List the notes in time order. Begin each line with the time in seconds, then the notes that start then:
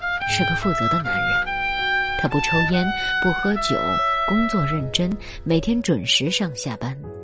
0.00 F5
0.19 G5
0.61 E5
1.04 F5
1.45 G5
2.30 A5
2.73 F#5
3.55 E5